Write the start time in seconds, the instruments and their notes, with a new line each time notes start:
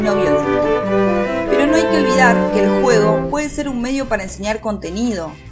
0.00 cello D3, horn D4, violin F#4, flute D5
0.42 cello B3, violin G4
0.62 cello A3, violin A4
0.72 cello B3
0.82 cello G3, horn G4, violin B4
1.06 horn F4
1.23 cello C4, horn E4, flute E5
1.46 cello B3, violin G#4, flute D5
1.66 cello A3, violin A4, flute C5
1.88 cello G3
2.07 cello F#3, horn D4
2.48 cello G3, violin G4, flute B4
2.87 cello E3, flute C5
2.93 horn C4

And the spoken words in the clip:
no violenta. Pero no hay que olvidar que el juego puede ser un medio para enseñar contenido,